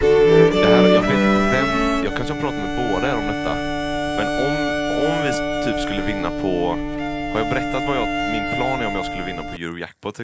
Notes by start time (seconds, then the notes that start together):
0.00 D3 D4 F#4 A4
0.24 E3 G4
0.51 F#3 A4 D5
1.02 G3 B4 E5
1.55 A3 C#4 A4
2.05 D3 D4 F#5
6.98 F5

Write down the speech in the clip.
det här, jag vet inte vem, jag kanske har pratat med båda er om detta. Men om, om vi typ skulle vinna på, har jag berättat vad jag, min plan är om jag skulle vinna på Eurojackpot till